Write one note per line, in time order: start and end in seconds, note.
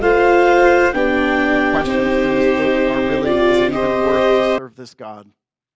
0.00 0.92 A3
0.00 0.93 F4
0.00 0.94 C5
0.00 0.92 F5
0.92 1.84 B3
0.92 1.85 D4
0.92 3.72 G4
0.92 1.85 G5
1.84 4.58 C4
1.84 3.25 D#4
1.84 3.24 C5
3.24 3.71 F4
3.24 3.70 D5
3.71 4.58 G4
3.71 4.58 C5
3.71 4.58 D#5